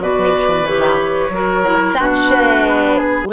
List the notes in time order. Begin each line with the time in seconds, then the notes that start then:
0.00 B2 F#4 B4 D5
0.65 E3 G4 C#5
1.29 F#3 F#4 A#4
1.64 E4
1.97 B2 D4 F#4 B4
2.64 B3
2.96 G#4